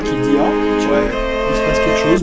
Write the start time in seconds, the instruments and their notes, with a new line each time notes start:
0.00 cello G#3, viola C4, violin D#4 G#4
1.09 cello A3, violin C5 D#5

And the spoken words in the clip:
qui dit Ah, tiens, Ouais. Il se passe quelque chose,